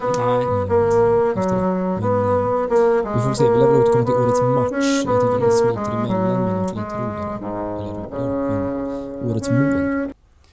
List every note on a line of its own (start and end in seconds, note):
0.00 0.66 B3
0.68 1.35 A#3
1.35 2.00 F#3
2.00 2.68 B3
2.69 3.03 A#3
3.04 3.36 G#3
3.36 4.04 A#3
4.04 4.70 B3
4.70 5.04 C#4
5.05 5.39 B3
5.39 5.73 A#3
5.75 6.07 G#3
6.07 6.74 F#3
6.74 7.39 G#3
7.39 8.07 G#2
8.10 9.40 C#3
9.40 10.07 C#4